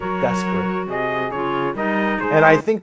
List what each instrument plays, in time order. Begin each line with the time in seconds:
0.00 cello F#3, clarinet F#4, saxophone A#4, trumpet C#5
0.86 cello C3, saxophone G#4, trumpet D#5
1.31 cello C#3, clarinet F4, trumpet C#5
1.74 cello G3, clarinet D#4, saxophone A#4, trumpet D#5
2.18 cello G#3, saxophone G#4, trumpet C5